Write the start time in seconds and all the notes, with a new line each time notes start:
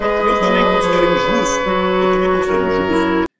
0.00 G#3 G#4 B4 D#5
0.39 F#3
0.81 F3 C#5
1.22 C#3
1.65 F#3 F#4
2.46 F#2 A#4
2.88 E4